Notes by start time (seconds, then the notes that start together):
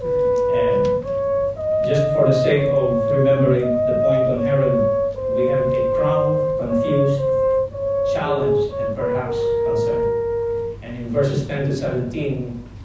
0.00 B4
1.02 C#5
1.56 D#5
2.55 C#5
3.59 D#5
4.36 C#5
5.14 C5
6.67 C#5
7.17 C5
7.71 C#5
8.24 G#4
8.69 C#5
8.97 B4
9.26 A#4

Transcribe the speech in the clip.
And just for the sake of remembering the point on Herod, we have a crown, confused, challenged, and perhaps concerned. And in verses 10 to 17,